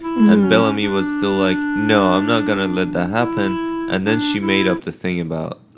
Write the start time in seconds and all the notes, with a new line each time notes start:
0.00 E4
0.38 C#4
0.79 D4
3.17 E4
4.03 D4
4.39 E4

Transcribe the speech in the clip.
Mm-hmm. and Bellamy was still like, "No, I'm not gonna let that happen," and then she made up the thing about